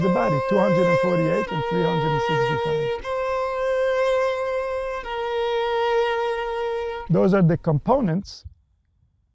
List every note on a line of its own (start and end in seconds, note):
0.00 1.47 C5
1.47 2.99 A#4
3.03 5.03 C5
5.03 7.07 A#4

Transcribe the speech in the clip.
the body 248 and 365. Those are the components